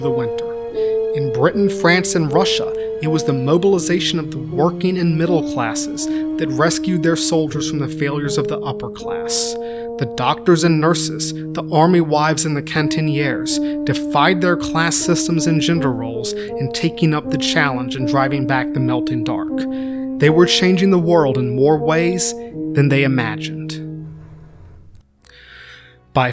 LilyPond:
\new Staff \with { instrumentName = "tuba" } { \time 4/4 \tempo 4 = 80 ais4 a4 g4 a4 | ais4 dis4 f4 d'4 | dis'2 dis4 gis4 | ais2 dis2~ |
dis4 dis'4 d'2 | dis'8 d'8 c'8 gis8 ais4 c'4 | d'4 dis'4 c'4 ais4 | gis4 ais4 dis2 | }